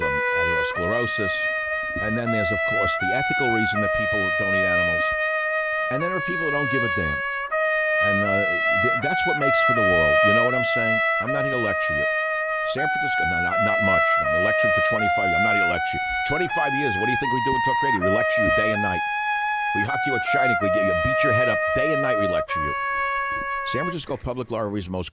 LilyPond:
\new Staff \with { instrumentName = "trumpet" } { \time 4/4 \tempo 4 = 80 b'4 dis''2 e''4 | fis''4 dis''2. | cis''2 dis''4 e''4 | fis''8 e''8 dis''4 e''4 dis''4~ |
dis''4 fis''4 e''4 dis''4 | f''4 fis''4 gis''4 ais''4 | dis''4 gis''4. fis''8 f''8 dis''8~ | dis''2 cis''2 | }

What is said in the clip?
um, atherosclerosis. And then there's, of course, the ethical reason that people don't eat animals. And then there are people who don't give a damn. And uh, th- that's what makes for the world. You know what I'm saying? I'm not here to lecture you. San Francisco, no, not, not much. No, I'm lecturing for 25 years. I'm not here to lecture you. 25 years, what do you think we do in talk radio? We lecture you day and night. We hock you a chainik. We get you beat your head up day and night. We lecture you. San Francisco Public Library's most